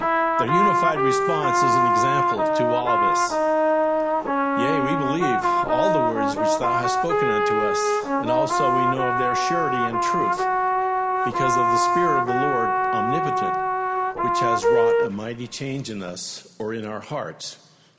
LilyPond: \new Staff \with { instrumentName = "trombone" } { \time 4/4 \tempo 4 = 127 e'4 f'4 g'4 f'4~ | f'4 dis'4 f'4 dis'4~ | dis'4 cis'2 fis'8 f'8 | dis'4 cis'8 dis'8 f'8 fis'8 gis'4~ |
gis'4 cis'8 dis'8 f'4 fis'4~ | fis'4 f'4 fis'2 | f'2 fis'2~ | fis'2 f'4 ais'4 | }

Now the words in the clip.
Their unified response is an example to all of us. Yea, we believe all the words which thou hast spoken unto us, and also we know of their surety and truth, because of the Spirit of the Lord omnipotent, which has wrought a mighty change in us or in our hearts,